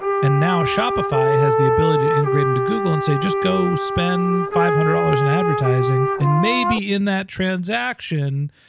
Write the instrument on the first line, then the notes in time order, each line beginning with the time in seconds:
trombone
0.00 G4
1.11 A4
2.24 G4
4.51 G#4
5.62 G4
6.19 F4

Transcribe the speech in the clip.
And now Shopify has the ability to integrate into Google and say, just go spend $500 in advertising. And maybe in that transaction,